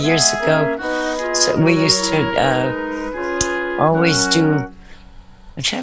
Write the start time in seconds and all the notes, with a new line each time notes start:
0.00 G#3 B3 G#4 E5
0.39 A#3 C#4
0.77 B3 D#4 F#4 D#5
1.17 F4 G#4
1.55 F#3 F#4 A#4 C#5
1.97 E4
2.36 G#3 D#4 B4
3.12 C#3 F4 G#4
3.90 F#3 C#4 F#4 A#4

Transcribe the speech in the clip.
years ago so we used to uh, always do I'm trying